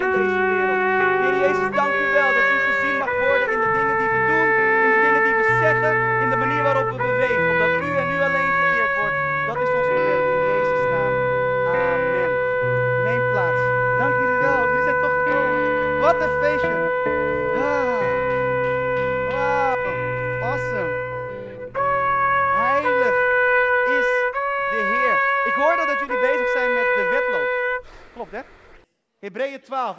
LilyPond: \new Staff \with { instrumentName = "trumpet" } { \time 4/4 \tempo 4 = 69 fis'2 cis''4. b'8 | a'1 | b'4 cis''2 b'4~ | b'1~ |
b'1~ | b'1~ | b'4 cis''4~ cis''16 b'4.~ b'16 | cis''2 b'2 | }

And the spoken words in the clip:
in deze wereld. Heer Jezus, dank u wel dat u gezien mag worden in de dingen die we doen, in de dingen die we zeggen, in de manier waarop we bewegen. Opdat u en u alleen geëerd wordt. Dat is ons gebed in Jezus' naam. Amen. Neem plaats. Dank jullie wel. Jullie zijn toch gekomen. Wat een feestje. Ah. Wauw. Awesome. Heilig is de Heer. Ik hoorde dat jullie bezig zijn met de wedloop. Klopt hè? Hebreeën 12.